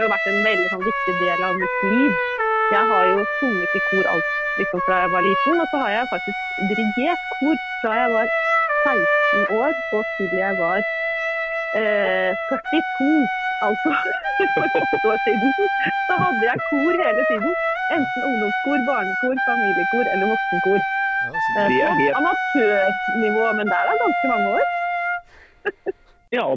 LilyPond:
\new Staff \with { instrumentName = "trumpet" } { \time 4/4 \tempo 4 = 76 e''4 cis''4 b'4 a'4 | d''2 cis''4 fis''4~ | fis''2 e''4 d''4 | e''1 |
fis''2 g''2~ | g''4 e''8 dis''8 e''8 fis''4.~ | fis''8 g''2~ g''8 a''4 | fis''2 f''2 | }